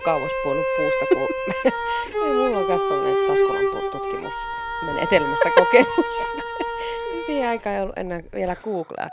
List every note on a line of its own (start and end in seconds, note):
0.00 1.64 C5
1.64 2.07 A#4
2.12 2.53 G#4
2.53 4.22 G4
4.22 7.60 A#4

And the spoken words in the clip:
kauas puhunut puusta, kun ei, mulla on myös tuommoinen taskulampututkimusmenetelmästä kokemusta. Siihen aikaan ei ollut enää vielä Googlea